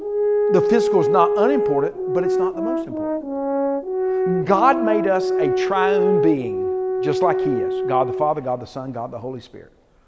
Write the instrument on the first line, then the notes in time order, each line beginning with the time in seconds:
horn
0.00 G#4
1.94 F#4
2.53 E4
2.89 D#4
3.20 C#4
3.82 F#4
4.48 E4
5.11 F#4
5.72 G#4
6.39 F#4